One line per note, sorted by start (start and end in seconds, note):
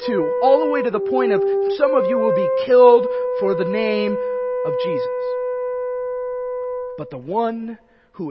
0.00 0.90 B4
0.91 1.78 G4
1.78 2.68 C5
2.69 7.16 B4